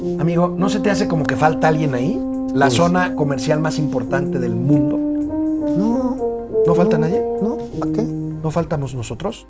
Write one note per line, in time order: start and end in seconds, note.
0.00 0.59 F3
0.59 4.07 C4
4.09 4.66 F3
4.66 5.27 D4
5.28 5.59 D#4
5.60 5.90 D4
5.92 6.18 C4
6.18 6.48 A#3
6.50 7.08 A3
7.08 7.69 A#3
7.73 8.34 D#3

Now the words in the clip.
Amigo, ¿no se te hace como que falta alguien ahí? La Pues- zona comercial más importante del mundo. No. ¿No falta no, nadie? No, ¿para qué? ¿No faltamos nosotros?